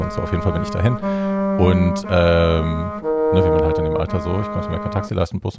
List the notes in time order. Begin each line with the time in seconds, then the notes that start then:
0.00 G#3
1.00 G3
2.03 G#3
3.01 D#3
4.07 G#3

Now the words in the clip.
und so. Auf jeden Fall bin ich dahin und ähm, ne, wie man halt in dem Alter so, ich konnte mir kein Taxi leisten, Bus